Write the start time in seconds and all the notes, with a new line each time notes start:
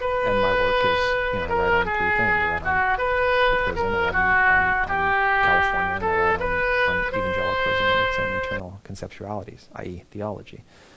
0.00 B4
1.49 A#4
1.85 G#4
2.64 F#4
2.98 B4
3.75 A#4
4.12 F#4
4.88 G4
6.00 A4
6.40 B4
7.11 C5